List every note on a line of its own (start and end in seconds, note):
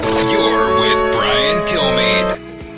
0.00 1.18 A3
0.00 0.62 E4
0.00 1.19 C#5
0.00 1.78 C#5
0.62 1.19 F#4
1.19 1.78 G#3
1.19 1.77 G#4
1.19 2.35 D#5
1.78 2.35 F#3
1.78 2.35 A4
1.78 2.35 C5